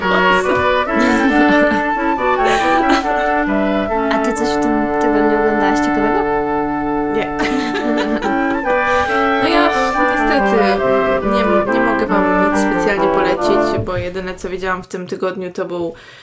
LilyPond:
<<
  \new Staff \with { instrumentName = "flute" } { \time 4/4 \tempo 4 = 139 cis''4 d''4 e''8 fis''16 g''16 fis''8 d''8 | a''4. g''4. fis''4 | e''2 fis''2~ | fis''1~ |
fis''2. g''8. a''16 | g''2 fis''4 g''4~ | g''8 f''8 e''4 d''4 c''4 | d''4 ais'8 a'8 g'4 f'4 | }
  \new Staff \with { instrumentName = "oboe" } { \time 4/4 ais'4 b'4 a'2~ | a'4 d''8 cis''8 d''8 e''8 a'4 | b'4 a'2.~ | a'1~ |
a'1 | d''4 e''4 d''2 | c''8 b'8 c''4 b'4 g'4 | a'4 g'4 cis'4 d'4 | }
  \new Staff \with { instrumentName = "clarinet" } { \time 4/4 fis'2 e'4 d'4~ | d'8 e'8 fis'4 e'4 d'4~ | d'4 cis'4 d'2~ | d'1~ |
d'2. e'4 | b'4 a'2 d'4 | g'2~ g'8 f'8 e'4 | d'2 e'4 a4 | }
  \new Staff \with { instrumentName = "bassoon" } { \time 4/4 fis4 b4 cis'4 d'4~ | d'8 cis'8 b8 a8 b8 cis'8 d'4 | g4 a4 d2~ | d1~ |
d2 d'4 cis'4 | b4 cis'4 d'8 c'8 b8 a8 | g4 c'4 g4 c4 | fis4 g8 f8 e4 d4 | }
>>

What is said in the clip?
głosem. A ty coś w tym tygodniu oglądałaś ciekawego? Nie. No ja niestety mm, nie, nie mogę Wam nic specjalnie polecić, bo jedyne co widziałam w tym tygodniu to był